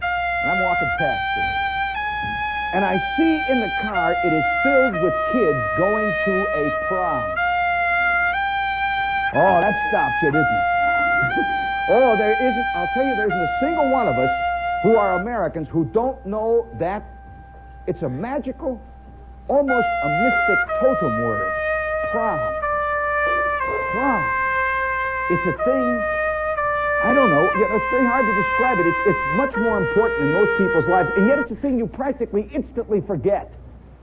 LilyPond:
\new Staff \with { instrumentName = "trumpet" } { \time 4/4 \tempo 4 = 61 f''4 g''4 gis''4 g''4 | f''4 dis''2~ dis''8 f''8~ | f''8 g''4 gis''4 f''4 g''8~ | g''4. f''2 g''8~ |
g''1 | f''4 dis''2 d''4 | c''2 dis''4 d''4 | c''2 ais'2 | }